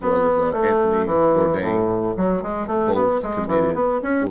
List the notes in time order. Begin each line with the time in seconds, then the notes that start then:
0.01 B3
0.52 A3
1.06 E3
1.61 A2
2.16 F#3
2.42 G#3
2.67 A3
2.93 B3
3.22 G#3
3.47 E3
3.74 B3
4.02 C#4